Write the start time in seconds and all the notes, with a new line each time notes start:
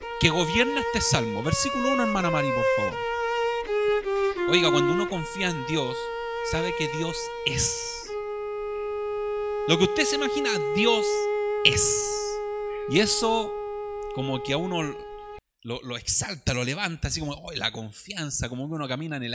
0.01 A#4
1.44 C#5
2.19 C5
2.91 A#4
3.66 G#4
4.03 G4
4.36 F4
5.12 A#4
8.07 G#4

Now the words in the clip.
que gobierna este salmo. Versículo 1, hermana Mari, por favor. Oiga, cuando uno confía en Dios, sabe que Dios es. Lo que usted se imagina, Dios es. Y eso como que a uno lo, lo exalta, lo levanta, así como la confianza, como que uno camina en el